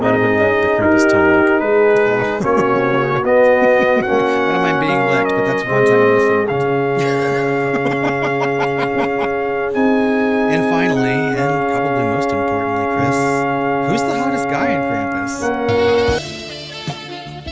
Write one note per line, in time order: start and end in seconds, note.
0.00 0.38 C4
0.00 2.41 D#4
0.00 0.81 G#4
0.00 0.81 D#5
0.38 0.79 C#4
0.81 1.61 D#4
0.81 1.62 G4
0.81 1.59 A#4
1.59 2.42 G#3
1.59 2.42 G#4
1.59 2.41 B4
2.41 3.24 A#3
2.41 3.22 C#4
2.41 4.85 F#4
2.41 3.24 C#5
3.24 4.05 B3
3.24 4.02 D#5
4.02 4.86 A#3
4.02 5.65 C#4
4.02 4.83 F#5
4.86 5.67 F#3
4.86 5.67 A#4
4.86 5.24 F5
5.24 6.46 D#5
5.65 6.49 G#3
5.65 6.46 C4
5.65 15.40 G#4
6.48 8.93 C#3
6.48 9.73 C#4
6.48 9.72 F5
8.94 9.74 C#4
9.73 11.33 C4
9.73 11.33 D#4
9.73 10.95 G#5
10.95 11.36 F#5
11.33 12.95 C#4
11.33 16.18 C#4
11.33 15.41 F5
12.98 14.58 C#3
14.58 15.39 C#4
15.40 16.18 A#3
15.40 16.18 A#4
15.40 16.18 F#5